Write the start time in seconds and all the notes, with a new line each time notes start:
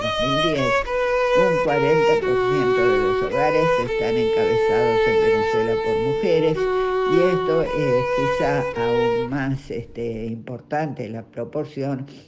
0.00 D#5
0.56 C#5
0.85 B4
1.68 A#4
2.21 F#4
3.31 B4
3.87 A4
6.54 F#4
7.65 B4
8.73 A#4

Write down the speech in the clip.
2010, un 40% de los hogares están encabezados en Venezuela por mujeres y esto es quizá aún más este, importante la proporción